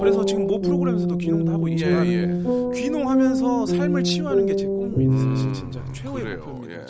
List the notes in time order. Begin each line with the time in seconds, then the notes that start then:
0.00 G3
0.61 F3
1.23 E3
1.83 F3
2.44 B3
3.06 C4
3.66 F3
4.28 G3
4.95 C3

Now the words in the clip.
그래서 지금 모 프로그램에서도 귀농도 하고 있지만 예, 예. 귀농하면서 삶을 치유하는 게 제 꿈입니다. 사실 음, 진짜 최고의 그래요. 목표입니다.